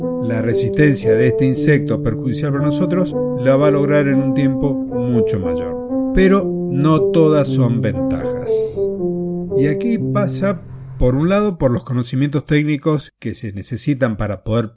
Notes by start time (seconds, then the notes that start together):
0.00 B3
0.49 G3
1.03 A3
1.53 D3
2.58 D4
3.12 B3
3.60 G3
4.10 C4
4.90 B3
5.12 A3
5.42 B3
5.89 C4
6.39 F3
6.96 G3
7.45 C3
7.93 C4
8.21 B3
8.44 A3
8.75 G3
8.98 F3
9.49 G3
9.98 C3